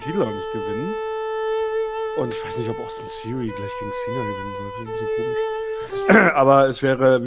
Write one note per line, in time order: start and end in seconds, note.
0.00 3.45 A4
3.47 4.85 B4
4.85 5.88 A4
5.90 6.24 G4